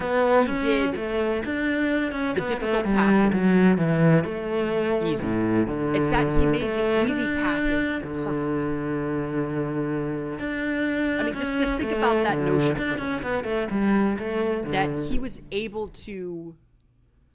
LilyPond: \new Staff \with { instrumentName = "cello" } { \time 4/4 \tempo 4 = 127 b4 cis'4 a4 d'4~ | d'8 cis'8 b8 a8 g4 fis4 | e4 a2 a,4 | d2 a4 d'4~ |
d'4 d2.~ | d2 d'2 | cis'4 a4 d4 d'8 cis'8 | b8 a8 g4 a4 d4 | }